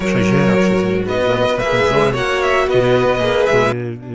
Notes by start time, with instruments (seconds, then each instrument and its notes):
0.00 cello F#3, viola F#4, violin A#4 C#5
1.05 cello B3, violin B4 D#5
1.59 cello A#3, viola G#4, violin E5
1.86 cello G#3
2.11 cello A#3, viola F#4, violin C#5 F#5
2.42 violin E5
2.67 cello B3, violin B4 D#5
3.19 cello A#3, viola G#4
3.46 cello G#3, violin E5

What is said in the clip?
przeziera przez niego, jest dla nas takim wzorem, który, który